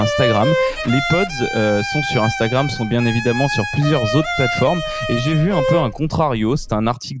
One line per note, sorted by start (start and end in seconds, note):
0.00 0.40 D5
0.40 0.72 C5
0.75 0.86 D#5
0.88 1.28 F5
1.28 2.97 G5
2.98 3.82 G#5
3.82 4.24 D#5
4.24 4.64 F5
4.64 5.49 D#5
5.50 5.92 C5